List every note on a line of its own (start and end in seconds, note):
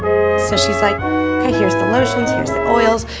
0.00 0.49 G#3
0.00 0.99 G#4
0.00 0.50 C5
0.00 0.50 D#5
0.50 1.01 C#4
0.50 0.98 C#5
0.50 0.98 E5
0.98 1.48 D#4
0.98 1.50 F#4
0.98 1.98 B4
0.98 1.47 F#5
1.48 1.97 E4
1.48 2.20 E4
1.48 1.95 G#5
1.95 2.24 A#3
1.95 2.22 C#5
1.95 2.44 F#5
2.20 2.47 C4
2.20 2.45 D#4
2.20 2.46 D#5
2.46 2.70 C#4
2.46 2.94 E4
2.46 2.94 G#4
2.46 2.94 E5
2.70 2.94 B3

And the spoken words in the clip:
So she's like, okay, here's the lotions, here's the oils.